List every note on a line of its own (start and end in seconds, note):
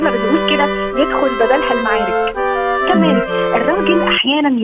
0.00 0.91 G3
0.00 1.85 G4
0.00 0.94 B4
0.00 0.92 D5
0.91 1.38 C4
0.91 2.34 C5
0.91 1.85 E5
1.39 1.85 B3
1.85 2.31 A3
1.85 2.33 A4
1.85 2.32 F5
2.33 2.80 B3
2.33 3.01 G4
2.33 3.00 D5
2.33 2.55 G5
2.55 2.78 F5
2.79 3.26 C4
2.79 3.25 E5
3.00 3.12 A4
3.00 3.70 C5
3.13 3.24 A#4
3.25 3.73 F3
3.25 3.74 A4
3.25 4.18 D5
3.72 4.18 G3
3.72 3.94 G4
3.72 4.18 B4
3.94 4.18 F4